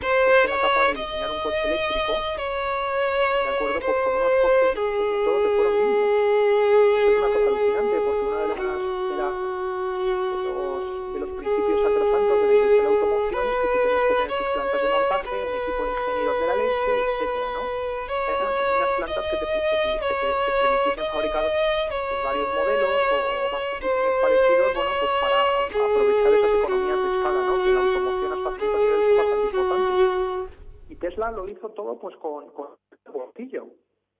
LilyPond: \new Staff \with { instrumentName = "violin" } { \time 4/4 \tempo 4 = 63 c''8 cis''8 dis''4. cis''4. | c''4 gis'2.~ | gis'4 fis'2. | gis'2 b'4 cis''4 |
b'2. cis''4 | dis''4 cis''4 dis''4 cis''4~ | cis''4 c''4 cis''4 gis'4 | fis'2 gis'4 fis'4 | }